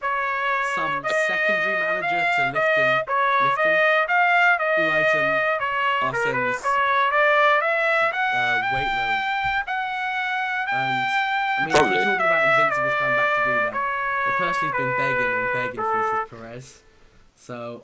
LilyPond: \new Staff \with { instrumentName = "trumpet" } { \time 4/4 \tempo 4 = 118 cis''2 dis''2 | f''4 dis''4 cis''4 dis''4 | f''4 dis''2 cis''4 | ais'8 b'8 cis''4 d''4 e''4 |
fis''4 g''2 fis''4~ | fis''4 g''2 fis''4 | e''4 d''2 cis''4~ | cis''4 b'2 a'4 | }